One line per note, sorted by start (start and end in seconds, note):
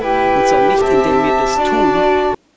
0.00 0.78 E4
0.00 1.58 G4
0.00 0.79 B4
0.00 0.80 G5
0.80 1.55 C4
0.80 1.58 E5
0.80 2.35 A5
1.55 2.33 D4
1.55 2.35 F#4
1.55 2.35 D5